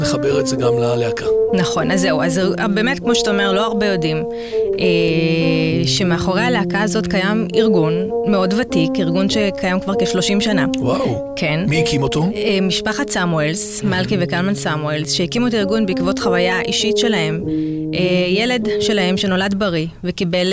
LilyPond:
\new Staff \with { instrumentName = "tuba" } { \time 4/4 \tempo 4 = 100 d'8 c'8 ais4 a8 ais8 c'4 | f4 ais2~ ais8 a16 g16 | a8 f8 c'8 c8 f2~ | f8 a4 ais4 c'4 cis'8~ |
cis'8 ais4 c'4 cis'4 ais8~ | ais8 gis2. cis8~ | cis2 cis'8 c'8 ais4 | gis4 dis4 f8 fis8 gis4 | }